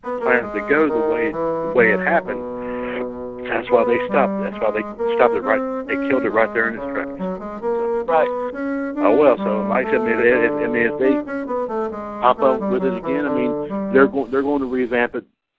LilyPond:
\new Staff \with { instrumentName = "bassoon" } { \time 4/4 \tempo 4 = 136 b8 ais8 gis4 dis4 e4 | fis4 b,2.~ | b,16 b4 g4 gis4 ais8.~ | ais16 c'4 cis'4 gis4 cis8.~ |
cis16 fis8 gis8 ais4 b4 cis'8.~ | cis'16 d'4 g4 a4 d8.~ | d4 d'8 cis'8 b8 a8 gis4 | a8 g8 fis8 e8 d4 g4 | }